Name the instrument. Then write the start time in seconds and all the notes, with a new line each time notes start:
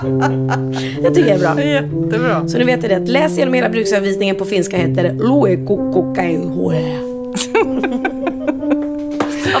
tuba
0.00 C3
0.94 D3
1.90 E3
2.86 F3
3.80 G3
4.76 C3
5.75 C4
6.66 B3
7.63 C4
8.58 D4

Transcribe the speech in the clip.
Jag tycker det är bra. Jättebra. Så nu vet jag det, läs igenom hela bruksanvisningen på finska heter Loe koko reoje. Ja,